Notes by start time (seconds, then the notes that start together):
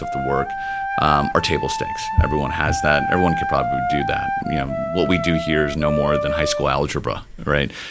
0.00 F5
0.44 G5
1.36 A5
2.67 G5
3.56 F5
3.98 G5
4.43 F5
4.66 E5
5.78 D5